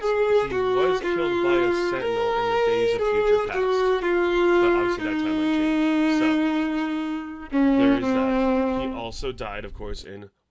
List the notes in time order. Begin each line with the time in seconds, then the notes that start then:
0.00 G#4
0.51 F#4
1.02 F4
1.99 A#4
2.98 G#4
3.53 F#4
4.01 F4
4.98 D#4
7.51 C#4
8.01 C4